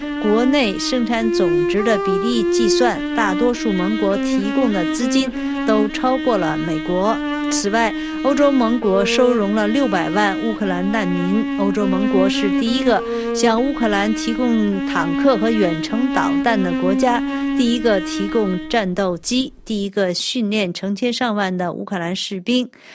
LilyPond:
\new Staff \with { instrumentName = "viola" } { \time 4/4 \tempo 4 = 102 d'4 dis'4 f'4 g'4 | f'4 d'4 dis'4 c'8 cis'8 | dis'8 c'8 cis'4 dis'2 | d'4 dis'2 ais4 |
dis'2 cis'2 | c'4 cis'8 c'8 ais4 dis'4~ | dis'4 cis'4 dis'4 cis'4 | c'4 cis'4 dis'2 | }